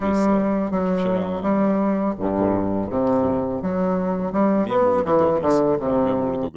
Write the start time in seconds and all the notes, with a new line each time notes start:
0.00 G3
0.70 F#3
1.42 G3
2.19 G2
2.89 C3
3.61 F#3
4.32 G3
4.68 B3
5.04 E3
5.41 D3
5.79 C3